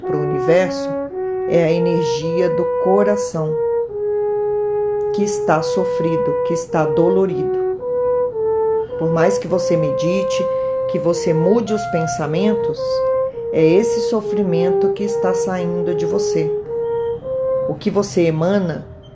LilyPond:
\new Staff \with { instrumentName = "horn" } { \time 4/4 \tempo 4 = 108 fis'4 cis'4 fis'4 ais'4 | b'2 ais'4 gis'4~ | gis'2 b'2 | ais'4 fis'4 b'4 a'4 |
b'4 c''2. | ais'4 f''4 ais'4 c''4 | ais'4. gis'8 g'4 ais'4 | gis'2 ais'4 c''4 | }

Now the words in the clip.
para o universo é a energia do coração que está sofrido, que está dolorido. Por mais que você medite, que você mude os pensamentos, é esse sofrimento que está saindo de você. O que você emana